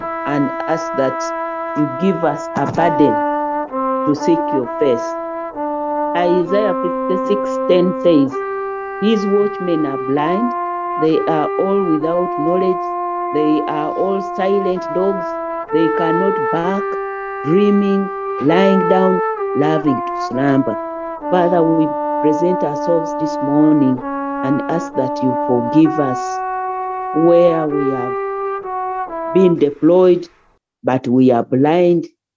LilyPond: \new Staff \with { instrumentName = "trombone" } { \time 4/4 \tempo 4 = 65 e'2. d'4 | c'8 d'8 e'4 d'4 c'4~ | c'4 g'2 f'4 | g'4 f'2. |
e'4 a'4 g'2 | a'4 g'8 f'8 e'4 d'4~ | d'2 cis'4 d'4 | fis'2 g'4 fis'8 e'8 | }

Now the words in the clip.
and ask that you give us a burden to seek your face. Isaiah 56 10 says, His watchmen are blind, they are all without knowledge, they are all silent dogs, they cannot bark, dreaming, lying down, loving to slumber. Father, we present ourselves this morning and ask that you forgive us where we have been deployed, but we are blind,